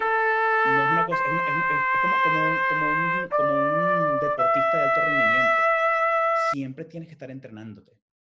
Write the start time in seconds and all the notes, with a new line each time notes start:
0.00 A4
1.11 C5
3.31 D5
4.37 E5